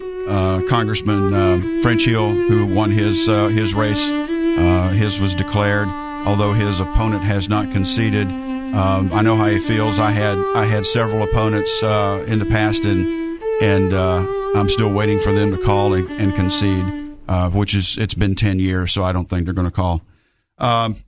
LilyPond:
\new Staff \with { instrumentName = "viola" } { \time 4/4 \tempo 4 = 112 fis'2 g'8 f'8 e'4 | f'4 e'2 d'4 | e'4 d'2.~ | d'2 c'2~ |
c'4 e'4 d'4 g'4 | a'2. e'4~ | e'4 a'4 g'2 | a'4 fis'4 d'2 | }